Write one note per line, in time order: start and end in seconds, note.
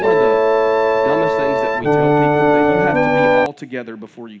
0.00 1.81 A3
0.00 1.83 E4
0.00 1.82 C#5
0.00 1.83 A5
1.82 2.38 D3
1.82 3.46 D4
1.82 2.93 A4
1.82 2.95 F#5
2.38 2.65 D4
2.65 2.92 C#4
2.92 3.46 B3
2.92 3.46 B4
2.92 3.46 G5